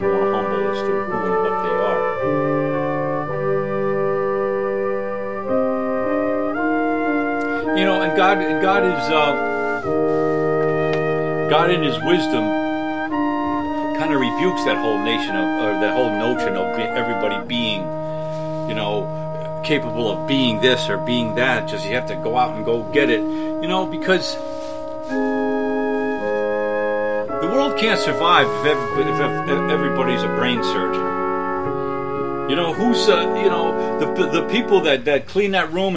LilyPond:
<<
  \new Staff \with { instrumentName = "trumpet" } { \time 4/4 \tempo 4 = 55 d''1~ | d''4 dis''4 f''4 g''4 | f''4 dis''2 g''4 | ais''4. gis''8 g''4 f''4 |
g''1~ | g''2. gis''4~ | gis''4 e''4 cis''4. b'8 | a'4 gis'4 fis'2 | }
  \new Staff \with { instrumentName = "horn" } { \time 4/4 b'4 a'8 b'8 c''4 b'4~ | b'4 c''4 ais'2~ | ais'8 gis'8 g'2 ais'4~ | ais'1~ |
ais'1~ | ais'2. gis'4 | c''4 gis'2 cis'4 | fis'4. f'8 cis'2 | }
  \new Staff \with { instrumentName = "trombone" } { \time 4/4 g'4 a'4 g'8 fis'8 g'4~ | g'2 f'4 dis'4 | d'4 ais2 dis'4 | f'8 dis'8 f'4 dis'4. d'8 |
dis'1~ | dis'1~ | dis'4 cis'8 dis'8 e'8 fis'8 gis'4 | cis'2 a2 | }
  \new Staff \with { instrumentName = "tuba" } { \time 4/4 g4 fis4 d4 g4~ | g4 c'8 d'8 dis'8 d'8 dis'4 | ais4 dis2 dis'4 | d'2 dis'4 ais4 |
dis1~ | dis4 dis'4 cis'4 c'4 | gis4 cis'4 cis8 dis8 f4 | fis4 cis4 fis2 | }
>>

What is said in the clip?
more humble as to who and what they are. You know, and God and God is uh, God in His wisdom kind of rebukes that whole nation of or that whole notion of be, everybody being, you know, capable of being this or being that. Just you have to go out and go get it, you know, because the world can't survive if, if, if everybody's a brain surgeon. You know who's uh, you know the the people that that clean that room